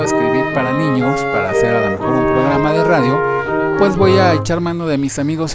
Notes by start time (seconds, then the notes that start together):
0.00 D#3 D#4 G4 D#5
0.48 G#3 C4 G#4
0.99 C#3 C#4 F5
1.47 G3 A#3 A#4 D#5
2.00 D#3 D#4 G4 C#5
2.49 G#3 G#4 C5
2.75 A#4
2.96 C#3 F4
3.44 D#3 D#4 G4
3.74 C#4
3.95 G#2 C4 D#4 G#4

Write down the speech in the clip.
a escribir para niños, para hacer a lo mejor un programa de radio, pues voy a echar mano de mis amigos